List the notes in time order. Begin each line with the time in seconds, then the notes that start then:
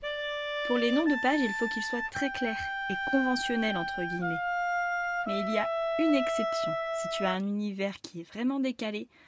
0.02 D5
1.05 A5
2.13 G5
4.21 F5
5.25 E5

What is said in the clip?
Pour les noms de pages, il faut qu'ils soient très clairs et conventionnels entre guillemets. Mais il y a une exception. Si tu as un univers qui est vraiment décalé,